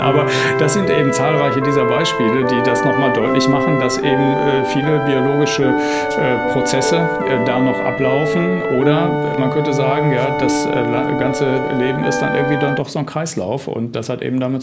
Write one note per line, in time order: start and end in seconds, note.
0.00 0.79 C3
0.00 2.40 E4
0.00 0.77 G4
0.00 0.80 C5
0.77 1.58 G#3
0.77 1.57 B4
0.77 1.61 E5
1.58 2.38 A3
1.58 2.38 A4
1.58 2.41 C5
2.38 3.21 B3
2.38 3.21 D4
2.38 4.78 G4
2.38 3.20 D5
3.20 4.00 C4
3.20 4.03 C4
3.20 4.00 E5
4.00 4.82 B3
4.00 4.80 D4
4.00 5.61 G5
4.79 5.60 C#4
4.79 5.62 E4
4.79 6.39 A4
5.60 5.99 D4
5.60 8.01 D4
5.60 7.19 F#5
5.99 6.39 C#4
6.42 6.80 B3
6.42 8.02 B4
6.80 7.20 A3
7.19 7.98 G3
7.19 8.79 E5
7.98 8.78 A3
7.98 8.79 C#4
7.98 12.02 A4
8.78 10.38 D3
8.78 12.79 D4
8.78 11.99 F#5
10.39 11.19 D4
11.21 12.00 C#4
12.00 12.80 B3
12.00 12.81 B4
12.00 12.81 G5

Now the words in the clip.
Aber das sind eben zahlreiche dieser Beispiele, die das nochmal deutlich machen, dass eben äh, viele biologische äh, Prozesse äh, da noch ablaufen. Oder man könnte sagen, ja, das äh, ganze Leben ist dann irgendwie dann doch so ein Kreislauf und das hat eben damit